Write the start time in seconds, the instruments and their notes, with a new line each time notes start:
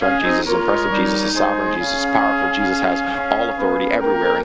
0.00 bassoon C#4, clarinet C#4, oboe G#4, flute F5
0.20 bassoon C4, clarinet D#4, flute D#5
0.44 bassoon A#3, clarinet F4, oboe A#4, flute C#5
0.67 bassoon G#3
0.90 bassoon G3, clarinet D#4
1.33 bassoon G#3, oboe G#4, flute C5
1.77 bassoon C#3, clarinet C#4, flute F5
3.12 bassoon C#4
3.56 bassoon B3
3.99 bassoon A#3, oboe A#4, flute G5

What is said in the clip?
right? Jesus is impressive, Jesus is sovereign, Jesus is powerful, Jesus has all authority everywhere, in